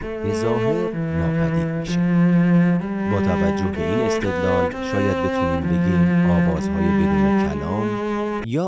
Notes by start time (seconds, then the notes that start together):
0.02 A3
0.92 E3
1.87 F3
2.80 G3
3.75 A3
4.24 B3
4.71 C4
5.62 F3
6.58 G3
7.49 G#3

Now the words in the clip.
به ظاهر ناپدید میشه. با توجه به این استدلال شاید بتونیم بگیم آوازهای بدون کلام یا